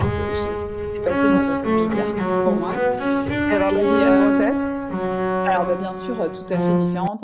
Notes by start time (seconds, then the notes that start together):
0.00 G#3
1.09 C#4
1.64 A3
1.93 G#3
2.18 F#3
2.74 B3
2.99 C#4
3.29 D4
3.81 C#4
4.90 F#3
6.53 F3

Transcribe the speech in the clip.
c'est passé de façon hyper pour moi. Et alors la deuxième grossesse? Alors bah, bien sûr, euh, tout à fait différente.